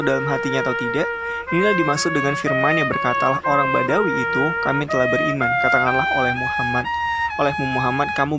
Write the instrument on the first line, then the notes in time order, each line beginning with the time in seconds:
trumpet
0.00 A#4
1.46 C5
1.94 C#5
2.45 D#5
2.91 C#5
3.43 C5
3.88 A#4
4.88 D#5
5.39 F5
5.86 G5
6.35 G#5
6.84 A#5
7.29 G#5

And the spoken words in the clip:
ke dalam hatinya atau tidak. Inilah dimaksud dengan firman yang berkatalah orang Badawi itu, kami telah beriman, katakanlah oleh Muhammad. Olehmu Muhammad, kamu